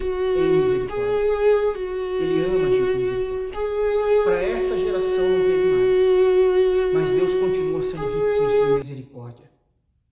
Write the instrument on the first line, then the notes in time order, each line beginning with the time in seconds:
viola
0.00 F#4
0.89 G#4
1.74 F#4
3.53 G#4
4.40 F#4
7.96 G#4